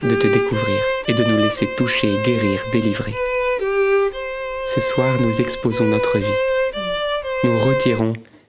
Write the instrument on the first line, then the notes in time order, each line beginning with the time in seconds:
violin
0.01 G4
0.52 C5
1.04 D5
1.55 C5
3.11 B4
3.59 G4
4.12 C5
5.70 B4
6.20 C5
6.72 D5
7.22 C5